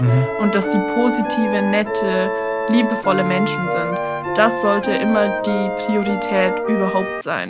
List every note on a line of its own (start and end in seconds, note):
0.00 0.62 C#4
0.00 0.63 E4
0.00 1.20 A4
0.07 0.63 E5
0.62 1.22 D4
0.62 1.84 D4
0.62 1.23 F#5
1.24 1.85 B3
1.24 1.85 B4
1.24 1.83 G#5
1.84 3.03 A3
1.84 3.04 E4
1.84 3.02 C#5
1.84 3.03 A5
3.02 3.63 D3
3.02 4.84 F4
3.02 3.62 A4
3.02 3.92 F5
3.63 4.24 A#3
3.63 4.23 D5
3.92 4.22 G5
4.23 4.83 F4
4.23 6.03 C5
4.23 4.82 A5
4.82 5.12 C4
4.82 6.04 D#4
4.82 5.42 G5
5.12 5.42 A#3
5.42 6.02 G#3
5.42 6.66 F5
6.03 7.21 A#3
6.03 6.64 D4
6.03 7.21 A#4
6.64 7.21 G4
6.64 7.21 D#5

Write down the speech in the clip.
Mhm. Und dass sie positive, nette, liebevolle Menschen sind. Das sollte immer die Priorität überhaupt sein.